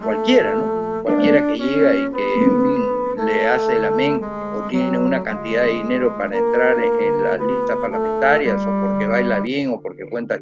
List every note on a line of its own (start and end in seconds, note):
0.00 1.04 A3
1.05 1.58 D4
1.58 2.11 C#4
2.12 3.16 B3
3.16 4.20 A3
4.20 4.72 G#3
4.72 5.24 F#3
5.27 6.32 G#3
6.32 7.37 A#3
7.37 7.89 B3
7.90 8.43 A3
8.44 9.47 G3